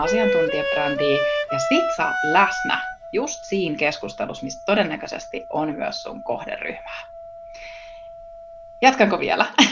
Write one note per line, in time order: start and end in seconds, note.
0.03 0.48 B4
0.48 0.96 C#5
0.96 1.46 D5
1.48 1.97 E5
1.97 2.95 F#5
2.95 9.34 E5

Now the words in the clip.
asiantuntijabrändiä ja sit sä oot läsnä just siinä keskustelussa, mistä todennäköisesti on myös sun kohderyhmää. Jatkanko vielä?